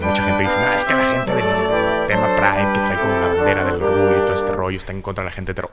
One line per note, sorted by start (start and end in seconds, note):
0.00 0.43 G3
0.00 0.85 D4
0.00 0.42 B4
0.00 0.42 G5
0.42 0.85 B3
0.42 1.26 G4
0.42 0.84 F5
0.85 1.26 C4
0.85 1.25 C4
0.85 1.27 E5
1.25 1.67 F#3
1.25 2.11 A3
1.25 1.69 A4
1.25 2.08 D5
1.69 2.10 E3
1.69 2.09 G4
2.08 2.52 F#3
2.08 2.94 D4
2.08 2.51 A4
2.08 2.50 C5
2.52 2.96 G3
2.52 3.35 G4
2.52 2.94 B4
2.94 3.36 C3
2.94 3.36 E4
2.94 3.78 A4
3.35 3.78 D3
3.35 3.57 D4
3.35 3.77 F#4
3.57 3.78 C4
3.78 4.62 G2
3.78 4.62 A#3
3.78 4.64 D4
3.78 4.62 G4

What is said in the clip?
mucha gente dice, no, es que la gente del, tema Pride, que trae como la bandera del orgullo y todo este rollo, está en contra de la gente hetero.